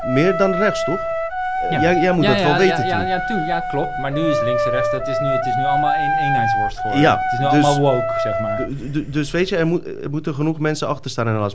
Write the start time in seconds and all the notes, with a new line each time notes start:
0.00 E5
1.29 F#5
2.17 E5
2.41 F#5
4.11 D5
4.99 E5
5.41 F#5
5.84 G5
6.75 F#5
7.82 E5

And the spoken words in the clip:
Meer dan rechts, toch? Eh, Ja. Jij, jij moet ja, dat ja, wel weten ja, ja, toen. ja, toen, ja, klopt. Maar nu is links en rechts, dat is nu, het is nu allemaal één eenheidsworst geworden. Ja, het is nu dus- allemaal woke, zeg maar. Dus weet je, er, moet, er moeten genoeg mensen achter staan helaas.